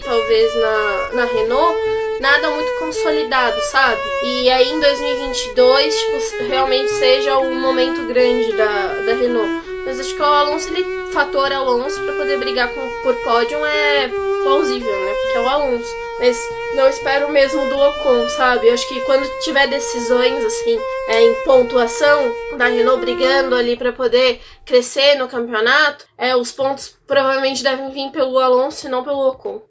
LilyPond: \new Staff \with { instrumentName = "violin" } { \time 4/4 \tempo 4 = 81 cis''8 d''8 cis''8 b'8 a'4 b'4 | a'8 d''8 cis''4 b'4. a'8~ | a'8 gis'16 fis'16 gis'4 e'4 a'8 g'16 fis'16 | g'8 e'8 fis'2. |
g'4 ais'4. gis'8 g'4 | c''4 ais'2~ ais'8 c''8 | d''4 c''4. ais'4. | c''4 ais'4. a'8 f'4 | }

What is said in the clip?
talvez, na, na Renault nada muito consolidado, sabe? E aí em 2022, tipo, realmente seja um momento grande da, da Renault. Mas acho que o Alonso, ele, fator Alonso para poder brigar com, por pódio é plausível, né? Porque é o Alonso. Mas não espero mesmo do Ocon, sabe? Acho que quando tiver decisões, assim, é, em pontuação da Renault brigando ali para poder crescer no campeonato, é, os pontos provavelmente devem vir pelo Alonso e não pelo Ocon.